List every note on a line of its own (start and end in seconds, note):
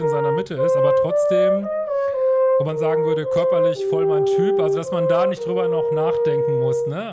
0.00 0.49 A#4
0.56 1.08 C5
1.08 1.61 D5
1.62 1.87 D#5
1.87 2.13 C#5
2.13 2.66 C5
2.68 3.21 A#4
3.22 3.75 C5
3.75 4.82 G4
4.82 5.36 C5
5.37 6.96 A#4